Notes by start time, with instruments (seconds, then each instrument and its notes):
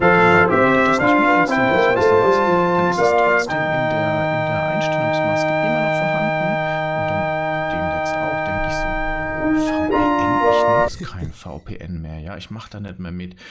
0.00 tuba F3, trombone A4, horn C5, trumpet F5
0.49 tuba C4, trombone G4, trumpet E5
0.99 tuba D4, trombone F4, trumpet F5
1.25 horn B4
1.47 tuba C4, trombone E4, horn C5, trumpet G5
1.73 tuba A#3
1.95 tuba A3, trombone F4, trumpet A5
2.22 tuba G3
2.46 tuba F3
2.96 tuba A#3, horn D5, trumpet F5
3.47 tuba D#3, trombone D#4, horn A#4, trumpet G5
9.41 tuba D#4
9.65 trumpet G#5
9.91 tuba D4, trombone F4, trumpet A#5
10.41 tuba A#3, horn D5